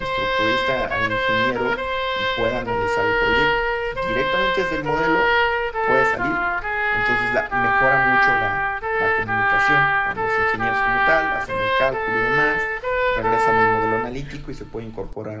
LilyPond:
\new Staff \with { instrumentName = "oboe" } { \time 4/4 \tempo 4 = 136 c''2 cis''8 c''4 ais'8 | c''2 ais'2~ | ais'4 c''2 ais'4~ | ais'4 a'4 f'4 gis'4~ |
gis'4 g'2. | a'4 g'2 a'4 | g'2 c''4 a'4~ | a'4 b'4 a'2 | }